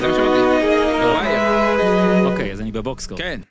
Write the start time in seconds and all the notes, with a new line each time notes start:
0.00 B3 D#4 F#4 D#5
0.60 A#3 G#4
0.92 A#4
1.19 G#3 G#4 B4 E5
1.77 F#3 D#5